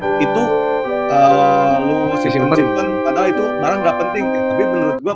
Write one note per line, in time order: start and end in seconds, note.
0.00 0.44 G3
0.00 0.83 D4
0.00 0.42 B4
0.00 4.99 G5
0.44 0.85 A3
0.44 0.88 C5
0.83 1.25 B3
0.83 1.25 G4
0.83 1.28 D5
1.25 1.67 G3
1.25 1.69 F4
1.25 1.69 B4
1.68 2.06 C4
1.68 2.10 D#4
1.68 3.32 C5
2.06 2.48 D4
2.06 2.51 F4
2.51 3.34 D#4
2.51 3.76 G4
3.32 4.17 B3
3.32 4.16 D5
3.77 4.17 F4
4.17 4.99 C4
4.17 4.99 D#4
4.17 4.99 C5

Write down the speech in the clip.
Itu uh, lu Disimpen. simpen-simpen, padahal itu barang nggak penting. Ya, tapi menurut gue